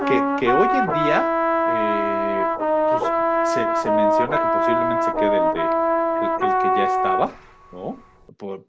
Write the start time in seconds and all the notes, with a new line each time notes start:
0.00 C#4
0.45 F#4
0.90 E4
2.59 D#4
3.03 E4
3.85 D#4
4.31 E4
5.15 D#4
5.55 E4
6.40 F#4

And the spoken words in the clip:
que, que hoy en día eh, pues, se, se menciona que posiblemente se quede el de el, el que ya estaba, ¿no? Por,